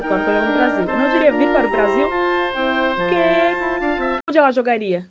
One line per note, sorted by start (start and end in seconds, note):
0.00 1.27 D#4
0.00 0.44 D#4
0.00 0.86 A#4
0.00 0.84 G5
0.44 0.85 D4
0.85 1.27 C4
0.85 1.25 C5
0.85 1.26 A5
1.25 1.70 D4
1.25 1.67 F4
1.25 1.67 A#4
1.25 2.10 A#5
1.67 2.09 E4
1.67 2.09 G4
1.67 3.81 C5
2.09 2.51 F4
2.09 2.52 A5
2.53 2.96 C4
2.53 2.95 E4
2.53 2.95 G5
2.95 3.37 F3
2.95 4.21 F4
2.95 4.21 A5
3.37 3.58 F4
3.59 3.80 E4
3.80 3.97 D4
3.80 4.00 F5
3.97 4.18 C4
3.97 4.21 E5